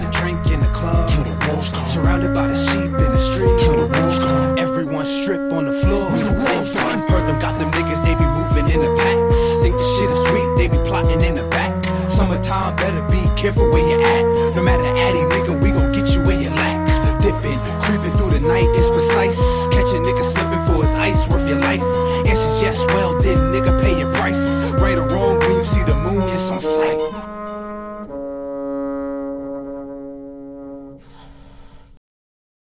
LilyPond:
\new Staff \with { instrumentName = "bassoon" } { \time 4/4 \tempo 4 = 62 gis2 cis'4 c'8 ais8 | c'4 cis'2 dis'4 | e'4 ais4 b4 e4 | fis4 gis4 ais4 b4 |
cis'4 dis'4 gis4 ais4 | b4 e'8 dis'8 cis'8 b8 a8 b8 | c'4 cis'8 c'8 ais8 gis8 fis8 dis8 | gis4 cis2. | }